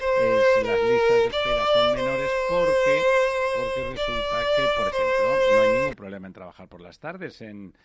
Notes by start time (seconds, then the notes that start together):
0.00 C5
0.63 A#4
1.32 D5
1.96 C5
3.96 D5
4.92 C5